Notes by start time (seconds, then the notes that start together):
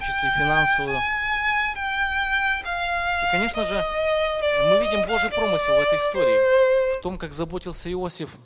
0.00 G5
0.86 G#5
1.74 G5
2.64 F5
3.53 D#5
4.41 D5
4.83 D#5
5.08 F5
5.31 D5
6.14 C5